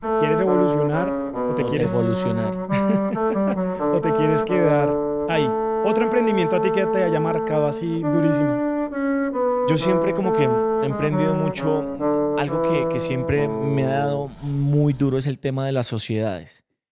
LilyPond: \new Staff \with { instrumentName = "bassoon" } { \time 4/4 \tempo 4 = 135 a4 d4 cis4 b,4 | fis2 g4 a8 g8 | fis8 d8 a4 d2 | a1~ |
a2 d'2 | cis'4 b4 e4 a4~ | a8 gis8 fis4 cis4 d4 | e2 a,2 | }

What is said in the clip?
quieres evolucionar o te quieres... evolucionar. o te quieres quedar ahí. Otro emprendimiento a ti que te haya marcado así durísimo. Yo siempre como que he emprendido mucho, algo que, que siempre me ha dado muy duro es el tema de las sociedades.